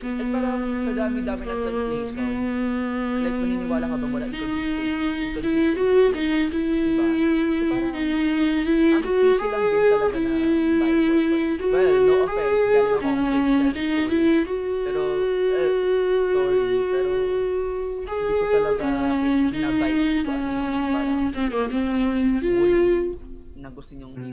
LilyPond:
\new Staff \with { instrumentName = "viola" } { \time 4/4 \tempo 4 = 83 b2 ais4 b4~ | b2 dis'4. e'8 | fis'8 dis'8 e'2 dis'4 | e'8 fis'8 gis'4 e'2 |
fis'4 gis'4 cis'4 dis'8 e'8 | fis'1~ | fis'4 gis'4 cis'4 dis'4 | cis'4. c'16 ais16 c'4 f'4 | }